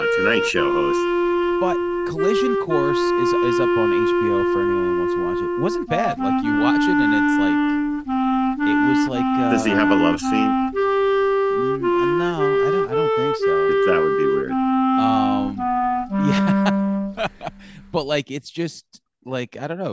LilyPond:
\new Staff \with { instrumentName = "clarinet" } { \time 4/4 \tempo 4 = 112 ais'4 f'2. | g'4 f'2.~ | f'2. ais8 c'8 | d'2. c'4 |
d'4 c'4 d'4 c'4 | g'2 f'4 g'4 | a'4 g'2 c'4~ | c'4 b4 g2 | }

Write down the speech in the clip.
know, Tonight Show host. But Collision Course is is up on HBO for anyone who wants to watch it. Wasn't bad. Like you watch it and it's like, it was like. Uh, Does he have a love scene? N- no, I don't. I don't think so. that would be weird. Um, yeah, but like it's just like I don't know.